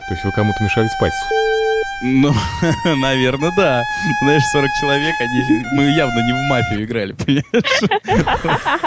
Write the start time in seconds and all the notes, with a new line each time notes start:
0.00 G5
2.27 A#5
3.39 G#5
5.63 F5